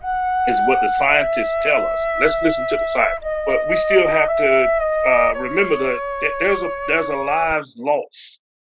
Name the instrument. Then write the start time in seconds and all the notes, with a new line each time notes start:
flute
0.00 F#5
1.05 E5
3.21 D#5
4.27 E5
4.79 D#5
5.33 C#5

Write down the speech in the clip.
is what the scientists tell us. Let's listen to the science. But we still have to uh, remember that there's a there's a lives lost.